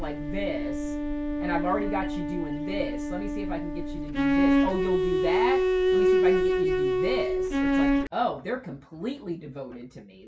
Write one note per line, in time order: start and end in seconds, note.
0.00 4.14 D4
4.14 4.68 C#4
4.69 7.50 F#4
7.50 8.04 C#4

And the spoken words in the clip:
like this and I've already got you doing this. Let me see if I can get you to do this. Oh, you'll do that? Let me see if I can get you to do this. It's like, oh, they're completely devoted to me.